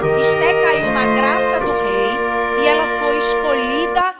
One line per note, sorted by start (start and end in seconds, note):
0.00 0.81 D#3
0.00 0.80 G4
0.00 0.81 A#4
0.00 1.60 D#5
0.81 1.61 A3
0.81 4.01 F4
0.81 1.61 C5
1.60 4.01 A#3
1.60 4.01 A#4
1.60 4.00 D5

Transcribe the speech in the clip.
Esté caiu na graça do rei e ela foi escolhida